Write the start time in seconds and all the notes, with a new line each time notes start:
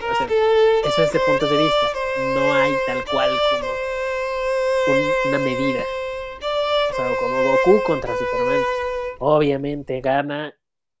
0.00 A#4
0.29 A4
0.83 D5
1.13 C5
1.40 D5
1.94 C5
3.06 D5
3.61 C5
6.41 D5
6.92 C5
8.05 B4